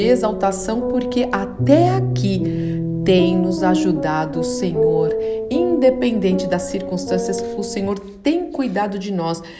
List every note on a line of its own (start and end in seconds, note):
0.00 0.78 F#3
0.78 1.57 B3
1.58 2.36 B2
2.36 3.15 E3
3.17 3.56 E4
3.56 3.94 D#4
3.94 4.33 C#4
4.33 4.73 B3
4.74 5.50 A3
5.50 6.29 B3
6.31 7.06 C#4
7.06 7.85 A#3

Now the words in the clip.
exaltação, porque até aqui tem nos ajudado o Senhor, independente das circunstâncias, o Senhor tem cuidado de nós